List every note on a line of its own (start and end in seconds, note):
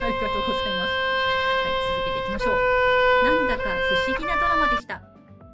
0.00 2.38 C5
2.39 3.58 B4
3.58 4.18 C5
4.22 4.80 D5